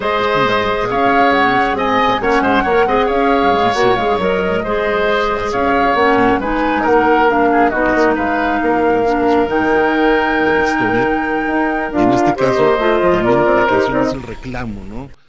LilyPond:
<<
  \new Staff \with { instrumentName = "flute" } { \time 4/4 \tempo 4 = 136 dis''2 f''4 fis''4 | gis''4 fis''2 f''4~ | f''8 fis''8 f''8 dis''2~ dis''8~ | dis''8 f''4 fis''4 gis''4 fis''8~ |
fis''8 f''4 dis''4 f''4.~ | f''4. g''2~ g''8~ | g''2. f''4 | dis''2 d''4 c''8 d''16 dis''16 | }
  \new Staff \with { instrumentName = "oboe" } { \time 4/4 c''2 cis''2 | dis''4 cis''8 c''8 cis''8 dis''8 cis''4~ | cis''2~ cis''8 c''4.~ | c''8 cis''2 b'4 ais'8~ |
ais'4 gis'8 fis'4 b'4 ais'8~ | ais'1~ | ais'1 | c''2 ais'2 | }
  \new Staff \with { instrumentName = "clarinet" } { \time 4/4 gis'1~ | gis'4 cis'4 ais'8 gis'4.~ | gis'8 fis'8 gis'8 ais'4 gis'4.~ | gis'4. cis'4 dis'4.~ |
dis'8 d'4 dis'2~ dis'8~ | dis'8 d'4 dis'2~ dis'8~ | dis'2. f'4 | g'4 f'2 g'8 dis'8 | }
  \new Staff \with { instrumentName = "bassoon" } { \time 4/4 gis2 cis'2 | c'4 ais8 gis8 ais8 c'8 cis'4 | gis8 ais8 gis8 fis4 gis4.~ | gis8 cis'4 ais4 gis4 ais8~ |
ais4. b8 ais8 gis4 ais8~ | ais4. dis2~ dis8~ | dis2 dis'4 d'4 | c'8 ais8 a8 f8 ais8 c'8 dis'8 c'8 | }
>>